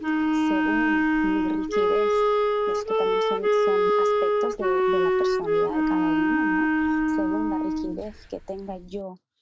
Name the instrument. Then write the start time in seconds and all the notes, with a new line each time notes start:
clarinet
0.00 D#4
1.69 G#4
2.85 A4
3.40 G#4
4.59 F#4
5.43 G#4
5.69 D#4